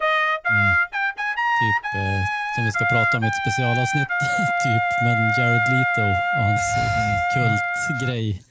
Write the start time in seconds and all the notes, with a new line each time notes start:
0.00 D#5
0.44 F5
0.92 G5
1.16 G#5
1.36 A#5
1.82 G#5
2.73 F5
3.21 G5
4.08 F5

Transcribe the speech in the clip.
mm. Typ eh, som vi ska prata om i ett specialavsnitt. typ, men Jared Leto och hans Mm. kultgrej.